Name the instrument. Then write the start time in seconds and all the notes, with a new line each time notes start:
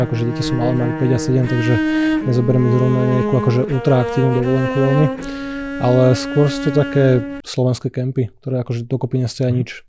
cello
0.00 D#3
1.46 D#4
2.20 G#3
3.71 A#3
4.43 C4
5.21 C#4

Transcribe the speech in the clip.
akože deti sú malé, majú 5 a 7, takže nezoberiem ich zrovna nejakú akože ultraaktívnu dovolenku veľmi ale skôr sú to také slovenské kempy, ktoré akože dokopy nestoja nič.